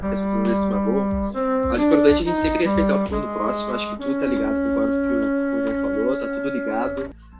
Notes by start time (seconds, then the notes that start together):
0.01 G3
1.33 C4
1.77 D4
2.25 D#4
2.64 G3
3.11 G#3
3.98 C#4